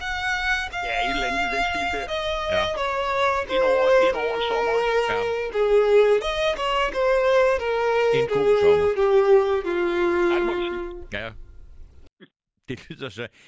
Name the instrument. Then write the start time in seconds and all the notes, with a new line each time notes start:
violin
0.00 F#5
0.71 F5
2.08 D#5
2.76 C#5
3.48 C5
4.13 A#4
5.53 G#4
6.21 D#5
6.57 C#5
6.93 C5
7.59 A#4
8.28 G#4
8.96 G4
9.64 F4